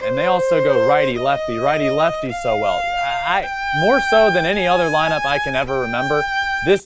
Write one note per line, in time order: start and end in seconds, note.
0.00 1.13 C5
1.15 2.28 D#5
2.29 3.42 F5
3.42 4.52 G5
4.52 5.65 G#5
5.67 6.80 G5